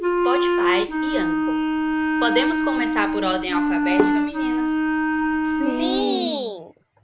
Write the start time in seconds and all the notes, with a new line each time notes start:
0.00 F4
0.88 D#4
3.48 D4
4.31 D#4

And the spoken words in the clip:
Spotify e Anchor. Podemos começar por ordem alfabética, meninas? Sim! Sim.